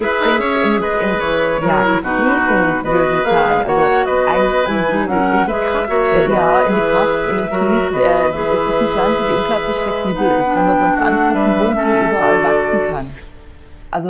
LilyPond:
<<
  \new Staff \with { instrumentName = "flute" } { \time 4/4 \tempo 4 = 148 e''2 dis''4 cis''4~ | cis''4 b'2 dis''4 | f''4 fis''4 dis''4. gis''8~ | gis''8 fis''4 e''2 dis''8~ |
dis''8 e''2. dis''8~ | dis''8 e''2.~ e''8~ | e''4 fis''4 g''4 fis''4 | e''2 d''2 | }
  \new Staff \with { instrumentName = "oboe" } { \time 4/4 b'4 cis''4 b'2 | ais'4 fis'2 b'4~ | b'4 cis''4 b'2~ | b'8 ais'4 b'4 cis''4 b'8~ |
b'2~ b'8 ais'4 b'8~ | b'1~ | b'2. fis'4 | b'4 a'2. | }
  \new Staff \with { instrumentName = "clarinet" } { \time 4/4 gis'1 | fis'8 e'8 dis'2 fis'4 | gis'4 fis'2~ fis'8 e'8 | dis'8 cis'4 gis'4 fis'4.~ |
fis'8 gis'2 fis'4.~ | fis'8 gis'2.~ gis'8~ | gis'4 dis'8. d'2~ d'16~ | d'4 cis'4 fis'2 | }
  \new Staff \with { instrumentName = "bassoon" } { \time 4/4 e'8 dis'8 cis'4 gis4 e4 | fis4 b,2 b4 | ais8 gis8 ais4 b4. e8~ | e8 fis4 gis4 ais4 b8~ |
b8 e2 fis4 b8~ | b8 e2.~ e8 | gis4 b2 a4 | g4 a4 d2 | }
>>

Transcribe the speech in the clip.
die bringt's ins, ins, ja, ins Fließen Löwenzahn, also ja. eigentlich in die, in die Kraft wieder. Ja, in die Kraft und ins Fließen. Es ist eine Pflanze, die unglaublich flexibel ist, wenn wir so uns angucken, wo die überall wachsen kann. Also,